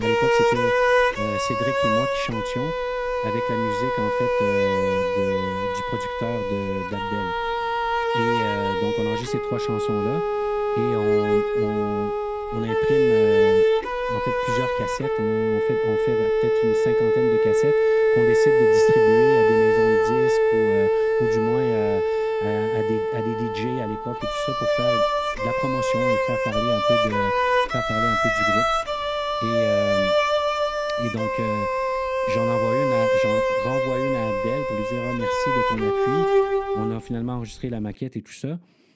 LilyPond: \new Staff \with { instrumentName = "violin" } { \time 4/4 \tempo 4 = 52 ais'8 b'8 cis''4 b'2~ | b'2 ais'2 | gis'2. a'4 | b'4 a'2.~ |
a'1~ | a'4 d''4 c''4 d''8 b'8 | e''4 d''2 c''4~ | c''2~ c''8 b'8 g'4 | }